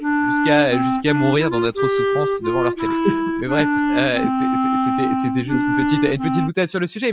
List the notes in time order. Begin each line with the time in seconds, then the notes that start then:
0.00 D4
0.68 C4
1.02 D4
1.37 E4
1.49 F4
1.74 G4
2.40 F4
2.75 E4
3.45 D4
4.11 C4
5.45 D4
6.15 C4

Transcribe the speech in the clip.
jusqu'à jusqu'à mourir dans d'atroces souffrances devant leur télé. mais bref, euh, c'était c'était juste une petite une petite boutade sur le sujet.